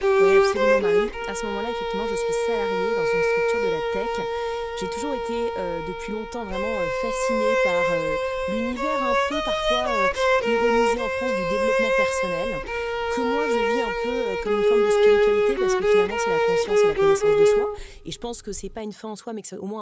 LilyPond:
\new Staff \with { instrumentName = "violin" } { \time 4/4 \tempo 4 = 108 g'4 c''8 gis'8 ais'2~ | ais'1~ | ais'2.~ ais'8. c''16~ | c''2.~ c''8. cis''16~ |
cis''8. dis''4 cis''8 c''8 ais'4 c''16~ | c''2~ c''8. ais'4~ ais'16~ | ais'2 gis'2 | fis'8 gis'8 ais'4 gis'8 g'8 gis'4 | }